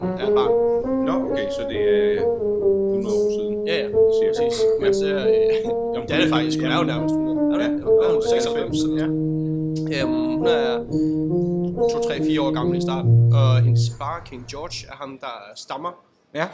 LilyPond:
\new Staff \with { instrumentName = "tuba" } { \time 4/4 \tempo 4 = 138 fis8 gis8 ais4 c'4 cis'4 | gis4 ais8 gis8 g4 gis4~ | gis4 a4 ais8 a8 g4 | a4 ais4 dis2 |
dis'4 d'4 a4 ais4 | dis2. dis'4 | ais4 dis4 f4 ais4 | dis4 f4 ais,2 | }